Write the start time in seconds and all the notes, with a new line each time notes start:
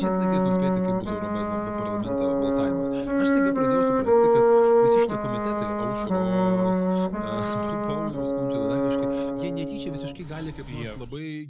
0.00 F#3
1.04 G#3
2.03 C#3
3.05 C#4
3.54 C4
4.05 A#3
5.08 G#3
6.08 F#3
7.12 G#3
8.11 C#3